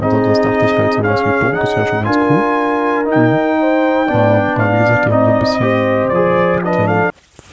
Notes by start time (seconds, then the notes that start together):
0.00 C4 D#4 G#4 D#5
1.03 C#4 F5
1.53 D#4 F#5
2.04 D4 F4 A#4 G#5
3.05 D#4 G5
3.60 C5
4.06 B3 D4 D5
4.58 F5
5.10 C4 D#4 D#5
5.60 G4 C5
6.08 F3 D5
6.14 G#4
6.64 D4 B4 D#5
6.87 A4 F5